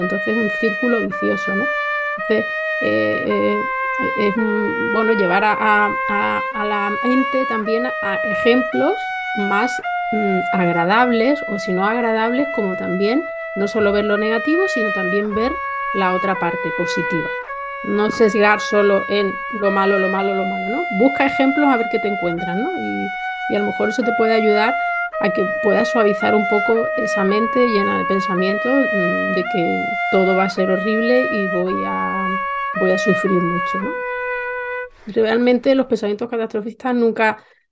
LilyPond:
\new Staff \with { instrumentName = "trumpet" } { \time 4/4 \tempo 4 = 55 dis''4 d''4 dis''4 c''4 | ais'4 c''4 cis''4 dis''4 | fis''4 f''4 e''2~ | e''4 dis''4 cis''4 b'4 |
cis''2 dis''8 f''4.~ | f''8 fis''4. f''4 dis''4 | f''8 dis''8 cis''4 dis''4 f''4 | dis''4 cis''4 dis''8 cis''8 b'4 | }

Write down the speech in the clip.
Entonces es un círculo vicioso, ¿no? Entonces, eh, eh, es bueno llevar a, la mente también a, ejemplos más mm, agradables o si no agradables, como también no solo ver lo negativo, sino también ver la otra parte positiva. No sesgar solo en lo malo, lo malo, lo malo, ¿no? Busca ejemplos a ver qué te encuentran, ¿no? Y, y a lo mejor eso te puede ayudar a que pueda suavizar un poco esa mente llena de pensamientos mm, de que todo va a ser horrible y voy a, voy a sufrir mucho, ¿no? Realmente los pensamientos catastrofistas nunca